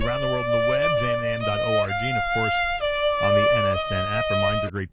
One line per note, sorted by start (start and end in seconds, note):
0.00 1.40 D5
1.40 1.87 D#5
1.88 2.80 F5
2.80 3.73 D5
3.73 4.66 D#5